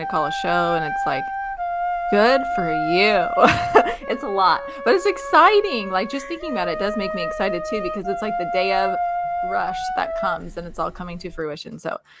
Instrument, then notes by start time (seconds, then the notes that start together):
flute
0.00 G5
1.57 F5
4.01 C#5
6.39 D#5
8.02 F5
9.60 F#5
9.99 E5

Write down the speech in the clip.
to call a show, and it's like, good for you. it's a lot, but it's exciting. Like just thinking about it does make me excited too because it's like the day of rush that comes and it's all coming to fruition so